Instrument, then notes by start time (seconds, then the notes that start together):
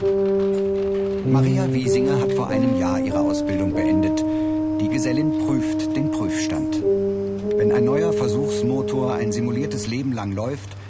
tuba
0.00 G3
1.23 C3
1.83 G3
2.47 C4
3.09 D4
3.73 D#4
6.80 G3
7.41 G#3